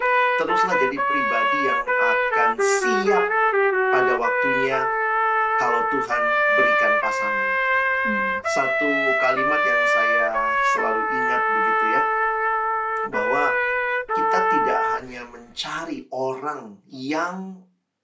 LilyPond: \new Staff \with { instrumentName = "trumpet" } { \time 4/4 \tempo 4 = 128 b'4 a'8 b'8 cis''2 | b'4 a'8 g'8 fis'8 gis'8 a'8 g'8 | fis'4 b'4 a'2~ | a'4 d''2 c''4~ |
c''2 e''2 | d''2 cis''4 a'4~ | a'1 | b'2 a'2 | }